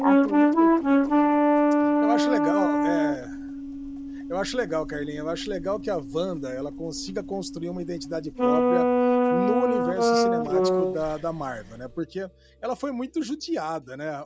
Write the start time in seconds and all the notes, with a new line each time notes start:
0.00 C#4
0.29 D4
0.53 E4
0.80 C#4
1.07 D4
3.16 C#4
8.36 B3
9.94 A#3
10.46 F#3